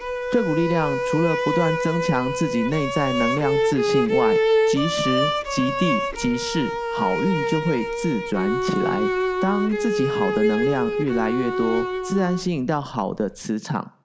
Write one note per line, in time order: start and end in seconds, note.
0.00 2.71 B4
2.71 3.39 C#5
3.41 3.75 A4
3.75 4.08 G#4
4.08 4.76 A4
4.76 5.44 D5
5.44 6.12 C#5
6.14 8.33 A#4
8.33 9.70 F#4
9.70 11.07 G#4
11.07 12.43 F#4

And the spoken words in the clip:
这股力量除了不断增强自己内在能量自信外，即时即地即事，好运就会自转起来。当自己好的能量越来越多，自然吸引到好的磁场。